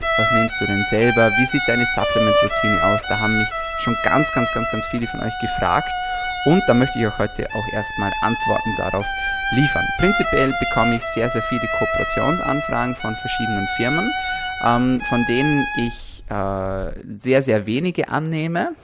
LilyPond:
\new Staff \with { instrumentName = "violin" } { \time 4/4 \tempo 4 = 120 e''4 fis''4 g''4 fis''4 | d''4 e''4 fis''4 e''4~ | e''2 fis''2~ | fis''2. a''4~ |
a''2 g''2 | f''8 e''8 f''4 e''2~ | e''2 fis''2~ | fis''2 gis''2 | }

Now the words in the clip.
Was nimmst du denn selber? Wie sieht deine Supplement-Routine aus? Da haben mich schon ganz, ganz, ganz, ganz viele von euch gefragt und da möchte ich euch heute auch erstmal Antworten darauf liefern. Prinzipiell bekomme ich sehr, sehr viele Kooperationsanfragen von verschiedenen Firmen, ähm, von denen ich äh, sehr, sehr wenige annehme.